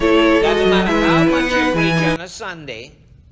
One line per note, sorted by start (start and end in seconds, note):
0.00 0.41 A3
0.00 0.42 E4
0.00 0.87 A4
0.00 0.43 C#5
0.42 0.64 G#3
0.42 0.86 F#4
0.42 0.86 D#5
0.64 0.86 F#3
0.86 1.07 G#3
0.86 1.50 E4
0.86 2.16 B4
0.86 1.29 E5
1.07 1.29 E3
1.30 1.73 B3
1.30 1.75 F#5
1.50 1.72 D#4
1.73 2.16 E3
1.73 1.95 E4
1.73 2.16 G#5
1.98 2.16 D#4